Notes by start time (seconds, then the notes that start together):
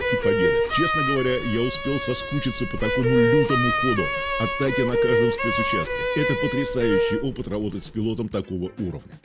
0.00 B4
0.22 A#4
0.69 D#5
1.16 C#5
2.81 B4
3.03 A#4
3.49 D#5
3.96 C#5
4.67 B4
4.92 A#4
5.38 C#5
5.85 B4
6.79 A#4